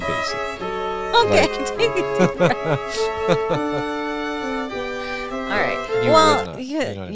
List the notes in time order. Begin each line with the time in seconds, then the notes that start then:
0.00 C#4 E4 D#5 E5
0.27 G#4 C#5
0.59 F#3 A4 D#5
1.18 G#3 G#4 C5
1.49 F#4
1.75 C#3 E4 G#4 C#5
2.33 C#4 G#4 C#5 E5
2.93 A3 A4
3.53 D4 D5 F#5
4.41 C4
4.69 B3 G4 G5
5.30 C4 C5 E5
5.56 B3
5.87 A3 A4 F5